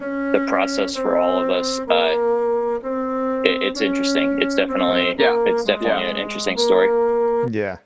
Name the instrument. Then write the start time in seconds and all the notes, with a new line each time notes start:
bassoon
0.00 C#4
0.94 C4
1.87 A#3
2.81 C4
3.73 C#4
4.67 C4
5.17 A#3
5.64 G#3
6.55 A#3